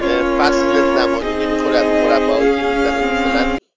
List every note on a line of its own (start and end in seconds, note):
0.00 1.21 A#3
0.00 1.21 C#4
0.00 1.19 F4
0.00 1.20 C#5
1.19 2.39 C4
1.19 2.36 D#4
1.19 3.58 G#4
1.19 2.39 D#5
2.36 2.96 C#4
2.36 3.58 C#4
2.36 3.58 F5
3.00 3.58 C4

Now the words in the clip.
فصل زمانی نمی‌خوره از اون مربع که می‌زنن. مثلا